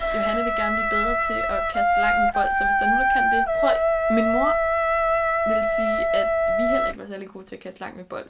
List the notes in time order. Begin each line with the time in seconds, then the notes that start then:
0.00 E5
1.73 F5
2.33 G5
3.46 E5